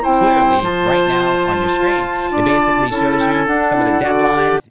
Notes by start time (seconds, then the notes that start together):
0.00 C4 E4 C5 G5
0.61 F3 F4 A5
1.74 F4
2.30 D4 D5
2.90 C#4 E4 A4
3.19 G5
3.31 G#5
3.46 D4 F#5
3.74 E4
4.01 D3 F#4 D5
4.34 G4